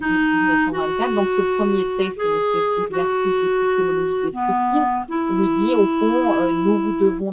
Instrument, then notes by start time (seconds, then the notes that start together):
clarinet
0.00 D#4
0.71 F#4
2.16 G#4
2.90 F#4
4.32 B3
5.08 E4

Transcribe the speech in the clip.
de 1924. Donc, ce premier texte une espèce d'exercice d'épistémologie descriptive où il dit, au fond, nous vous devons